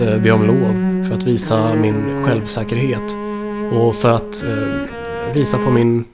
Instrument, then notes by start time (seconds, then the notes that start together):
cello
0.00 F#3
1.44 D#3
1.90 C#3
2.39 G#3
4.40 C#4
4.88 A#3
5.35 G#3